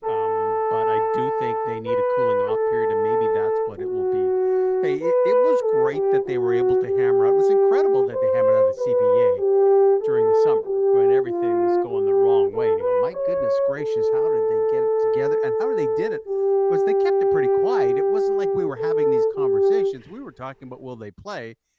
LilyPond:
\new Staff \with { instrumentName = "horn" } { \time 4/4 \tempo 4 = 96 a'2. b'4 | a'2 fis'2 | b'4 a'8 g'8 fis'4 g'4~ | g'4 c''4 b'4 g'4 |
a'4 g'4 f'4 g'4 | a'8 b'8 cis''4 a'2~ | a'2 g'2~ | g'2 a'4 g'4 | }